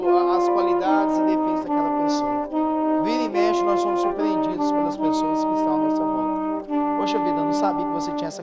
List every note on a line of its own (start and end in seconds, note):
0.00 0.82 F4
0.82 1.64 D#4
1.64 2.47 D4
2.48 3.30 D#4
3.30 4.13 F4
4.15 4.55 D#4
4.55 4.95 D4
4.95 6.61 D#4
6.64 8.31 D4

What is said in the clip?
as qualidades e defeitos daquela pessoa. Vira e mexe, nós somos surpreendidos pelas pessoas que estão à nossa volta. Poxa vida, eu não sabia que você tinha essa